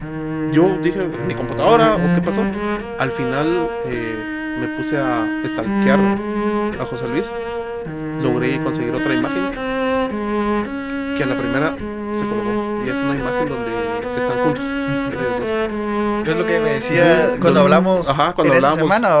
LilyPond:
\new Staff \with { instrumentName = "cello" } { \time 4/4 \tempo 4 = 107 dis2 ais,4 dis8 f8 | g8 gis8 ais2 dis'4~ | dis'2 g4 gis4 | ais2 dis2 |
dis'8 cis'8 c'4 gis4 cis'4~ | cis'4 gis2 cis'8 b8 | ais4 b4 cis'4 b8 a8 | gis4 a4 b4 fis4 | }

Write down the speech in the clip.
Yo dije, ¿en mi computadora o qué pasó? Al final eh, me puse a stalkear a José Luis. Logré conseguir otra imagen que a la primera se colocó. Y es una imagen donde están juntos, ellos dos. Es lo que me decía cuando hablamos Ajá, cuando en esa hablábamos. semana,